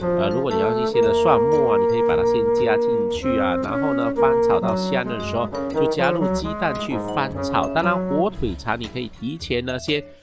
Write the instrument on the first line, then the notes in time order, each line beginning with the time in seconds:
bassoon
0.00 F3
0.48 A3
0.92 A#3
3.21 C4
3.69 C#4
4.15 A#3
4.61 F#3
5.04 G#3
5.51 C#3
5.73 D#3
5.97 F3
6.19 F#3
6.43 G#3
6.90 G#2
7.33 C#3
7.81 F#3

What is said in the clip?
呃，如果你要一些的蒜末啊，你可以把它先加进去啊，然后呢，翻炒到香的时候，就加入鸡蛋去翻炒。当然，火腿肠你可以提前呢先。